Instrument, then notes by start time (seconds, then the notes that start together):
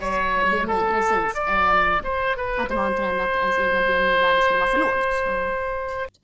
oboe
0.00 C#5
0.67 A4
1.34 D5
2.03 C5
2.36 B4
2.69 C5